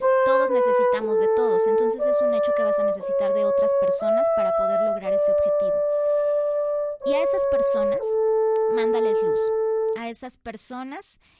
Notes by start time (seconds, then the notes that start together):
0.00 C5
0.49 B4
1.00 A4
1.98 D5
3.00 C#5
3.99 E5
5.03 D5
7.00 C#5
8.00 A4